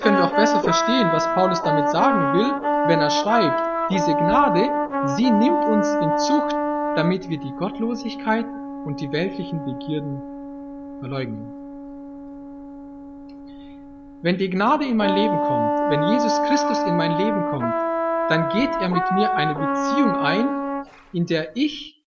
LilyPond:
\new Staff \with { instrumentName = "trombone" } { \time 4/4 \tempo 4 = 92 cis'8 d'8 e'4. d'8 cis'4 | d'4 e'4 d'4. cis'8 | d'2. cis'4~ | cis'1~ |
cis'1~ | cis'2. d'4~ | d'2. e'4~ | e'4 fis'4 cis'2 | }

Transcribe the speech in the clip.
können wir auch besser verstehen, was Paulus damit sagen will, wenn er schreibt, diese Gnade, sie nimmt uns in Zucht, damit wir die Gottlosigkeit und die weltlichen Begierden verleugnen. Wenn die Gnade in mein Leben kommt, wenn Jesus Christus in mein Leben kommt, dann geht er mit mir eine Beziehung ein, in der ich